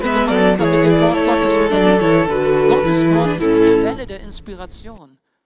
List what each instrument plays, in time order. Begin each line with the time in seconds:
0.00 cello G#3, viola B3, violin B4 E5
0.28 cello F#3, violin A4 D5
0.58 cello E3, viola E4, violin G#4 C#5
0.89 violin D5
1.12 cello A3, violin A4 C#5
1.44 cello G#3
1.69 cello F#3, viola D4, violin D5
1.99 cello E3, viola E4, violin C#5
2.26 cello D3, viola F#4, violin B4
2.83 cello E3, viola E4
3.10 violin G#4
3.24 viola D4
3.38 cello A2, viola C#4, violin E4 A4